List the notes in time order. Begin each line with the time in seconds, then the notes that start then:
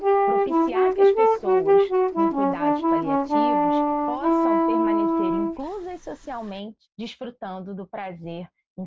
0.00 G4
0.47 E4
0.71 F#4
0.95 G4
1.14 A4
1.42 F#4
1.62 G4
1.87 F#4
2.11 E4
2.31 C#4
2.57 D4
2.79 E4
3.03 C#4
3.26 D4
4.18 E4